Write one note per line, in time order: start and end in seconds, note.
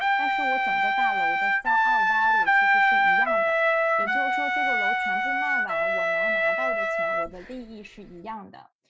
0.00 1.62 G5
1.64 2.45 A5
2.45 3.25 G5
3.25 4.06 E5
4.06 5.68 F#5
5.68 7.30 E5